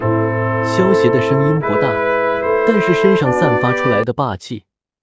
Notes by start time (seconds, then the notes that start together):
0.00 A2 C4 E4 A4
0.82 A3
1.60 G#3 E4 B4
2.42 A3 C5
2.85 A4
3.21 B3 D4 F#4 D5
3.64 G4 B4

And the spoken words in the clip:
萧协的声音不大，但是身上散发出来的霸气，